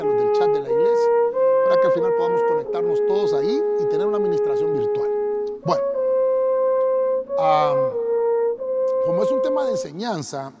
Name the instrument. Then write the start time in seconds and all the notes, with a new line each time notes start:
horn
0.00 G#4
0.66 A#4
1.32 C5
1.97 A#4
2.65 G#4
5.62 C#5
5.93 C5
7.26 C#5
7.59 C5
7.91 A#4
8.58 C5